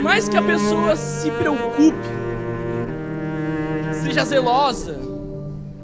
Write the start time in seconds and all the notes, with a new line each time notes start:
0.00 G#3
0.93 A#3
1.91 A#2
2.87 D#3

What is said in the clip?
mais que a pessoa se preocupe, seja zelosa,